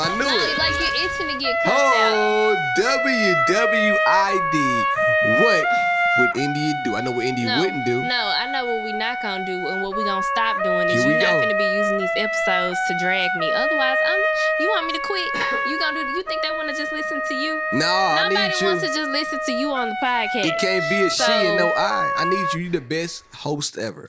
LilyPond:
\new Staff \with { instrumentName = "trumpet" } { \time 4/4 \tempo 4 = 85 cis''2 e''4 fis''4 | e''4 dis''4 cis''4 dis''4 | f''4 fis''2.~ | fis''2 cis''4 dis''4~ |
dis''4 e''4 fis''4 dis''4~ | dis''4 cis''2 dis''4~ | dis''1 | fis''4 e''4 dis''4 cis''4 | }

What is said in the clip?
I knew no, it. Like you itching to get cussed out. Oh, WWID. What would India do? I know what India No, wouldn't do. No, I know what we not gonna do, and what we gonna stop doing is you're not gonna be using these episodes to drag me. Otherwise, I'm. You want me to quit? You gonna do? You think they want to just listen to you? No, I Nobody need you. wants to just listen to you on the podcast. it can't be a she and no I. I need you. You're the best host ever.